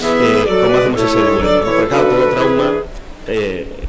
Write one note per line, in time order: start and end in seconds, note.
0.00 0.47 E3
0.00 0.45 B3
0.00 0.47 G#4
0.00 0.44 E5
0.44 0.72 F#3
0.44 0.92 F#4
0.44 0.68 A4
0.44 0.91 D5
0.68 0.95 G#3
0.68 0.91 B4
0.93 1.17 A3
0.93 1.40 E4
0.93 2.34 A4
0.93 1.43 C#5
1.17 1.39 G#3
1.39 1.62 F#3
1.39 1.63 D4
1.39 1.63 D5
1.63 1.88 E3
1.63 1.87 E4
1.63 1.86 C#5
1.87 2.35 D3
1.87 2.34 F#4
1.87 2.84 B4
2.35 2.82 E3
2.35 2.57 E4
2.35 2.84 G#4
2.57 2.81 D4